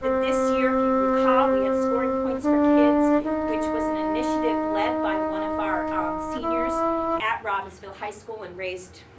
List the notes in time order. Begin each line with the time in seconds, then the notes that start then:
0.01 C4
2.42 D4
3.23 D#4
6.41 E4